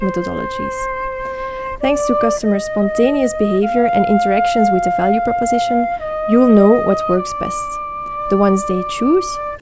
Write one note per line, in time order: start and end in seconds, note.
0.00 1.78 C5
1.79 2.39 D5
2.41 3.61 D#5
3.61 5.99 F5
5.99 7.17 D#5
7.17 9.57 D5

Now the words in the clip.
methodologies. Thanks to customer spontaneous behavior and interactions with the value proposition, you'll know what works best. The ones they choose